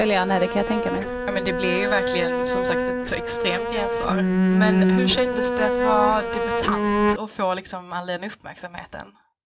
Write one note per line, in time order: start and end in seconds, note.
0.00 1.02 A#3
1.03 3.06 B3
3.07 4.08 A#3
4.08 5.09 F#3
5.14 6.12 B3
6.12 6.63 A#3
6.66 7.16 G#3